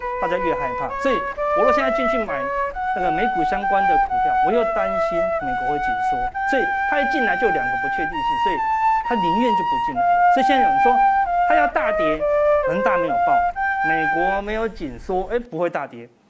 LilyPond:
\new Staff \with { instrumentName = "flute" } { \time 4/4 \tempo 4 = 133 b'2 cis''4 d''4 | e''4 cis''4 fis''2 | g''4 fis''4 e''2 | fis''2 g''2~ |
g''2 ais''4 a''4 | ais''2 f''4 g''4~ | g''4 f''4 dis''4 d''4 | c''4 f''4 g''2 | }